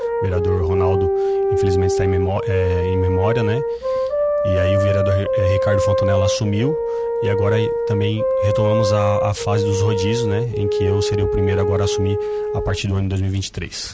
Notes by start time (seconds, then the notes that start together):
0.00 A#4
0.31 G#4
0.58 G4
2.35 A#4
3.81 C5
4.09 D5
5.24 C5
6.43 A#4
8.16 C5
9.36 A#4
10.50 G#4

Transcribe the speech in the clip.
O vereador Ronaldo, infelizmente, está em memória, é, em memória né? E aí o vereador Ricardo Fontanella assumiu e agora também retomamos a, a, fase dos rodízios, né? Em que eu seria o primeiro agora a assumir a partir do ano de 2023.